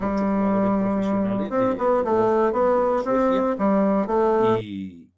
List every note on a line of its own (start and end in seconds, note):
0.00 1.49 G3
1.49 1.74 C4
1.78 2.03 B3
2.04 2.52 A3
2.52 3.03 B3
3.05 3.55 C4
3.58 4.07 G3
4.07 4.57 A3